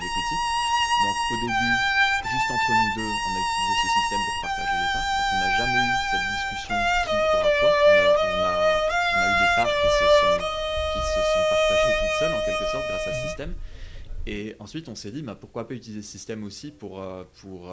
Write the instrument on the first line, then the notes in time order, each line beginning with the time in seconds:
violin
0.00 A#5
1.47 G5
2.23 A5
2.97 A#5
4.43 G5
6.69 F5
7.06 D#5
7.42 D5
8.16 D#5
8.90 F5
9.64 D5
10.39 D#5